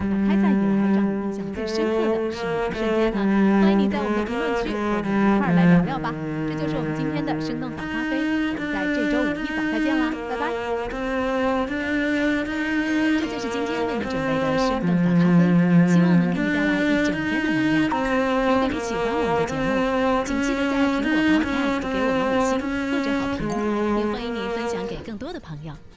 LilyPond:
\new Staff \with { instrumentName = "cello" } { \time 4/4 \tempo 4 = 77 g2 a4 ais8 a8 | g4 gis8 ais8 gis8 g8 f8 dis8~ | dis2 dis'4 d'4 | dis'4 ais4 c'4 d'4 |
dis'4 ais4 c'4 f4~ | f4 d'4 dis'4 c'4 | ais4 c'4 cis'4 dis'8 cis'8 | c'4 cis'4 gis4 ais4 | }